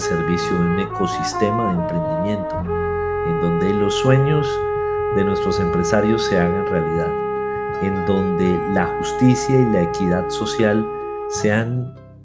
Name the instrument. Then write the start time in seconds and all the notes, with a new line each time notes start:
trombone
0.00 G#4
0.89 F#4
1.32 F4
1.75 D#4
2.65 G#4